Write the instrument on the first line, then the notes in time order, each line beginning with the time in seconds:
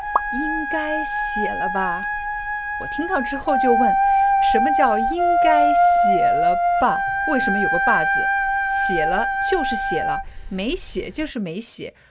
flute
0.00 G#5
3.44 G5
5.14 F5
6.84 G5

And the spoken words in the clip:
：“应该写了吧。”我听到之后就问：“什么叫应该写了吧？为什么有个‘爸’字？写了就是写了，没写就是没写，